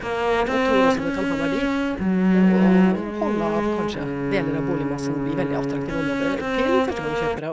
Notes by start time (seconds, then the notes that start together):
0.01 A#3
0.46 C4
0.97 C#4
1.99 F#3
2.95 G#3
3.93 C#3
5.89 C#4
6.40 C4
6.88 A#3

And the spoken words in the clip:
Og tror også det kan ha verdi. å holde av kanskje deler av boligmassen i veldig attraktive områder til førstegangskjøpere.